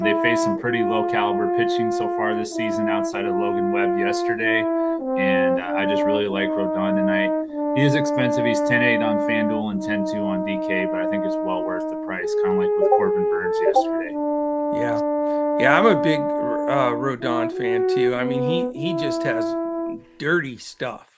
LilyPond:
\new Staff \with { instrumentName = "horn" } { \time 4/4 \tempo 4 = 96 e'4 f'2. | e'4 f'2 e'4 | c'4 d'4 dis'2 | d'2.~ d'8 dis'8~ |
dis'2.~ dis'8 gis'8~ | gis'4. a'8 e'8 d'4.~ | d'2.~ d'8 e'8 | fis'4 b4 e'2 | }